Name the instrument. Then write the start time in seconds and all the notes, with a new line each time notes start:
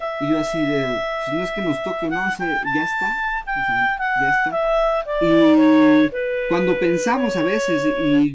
clarinet
0.00 E5
2.09 F#5
2.38 G5
2.64 A5
3.46 G5
3.98 F#5
4.51 E5
5.05 D5
5.57 C#5
6.12 B4
7.15 C#5